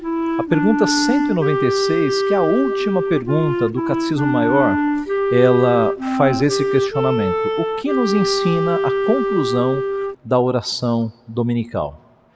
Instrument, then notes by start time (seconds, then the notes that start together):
clarinet
0.00 E4
0.47 D4
1.38 G4
3.24 F4
3.73 E4
4.14 D4
5.06 G4
5.97 C4
6.46 G4
6.90 A4
7.85 G4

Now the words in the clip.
A pergunta 196, que é a última pergunta do Catecismo Maior, ela faz esse questionamento: o que nos ensina a conclusão da oração dominical?